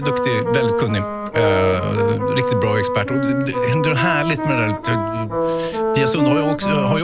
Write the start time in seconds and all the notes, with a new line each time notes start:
0.01 B3
0.44 A#3
0.87 G#3
1.32 D#3
1.77 G#3
1.94 A#3
2.18 B3
3.04 C#4
3.52 B3
3.94 E4
4.36 D#4
4.82 E4
5.29 E3
5.71 A3
6.14 D4
6.60 G3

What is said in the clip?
duktig, väldigt kunnig. Eh, riktigt bra expert. Och det, det något härligt med det där. lite- Pia Sund har ju också, har ju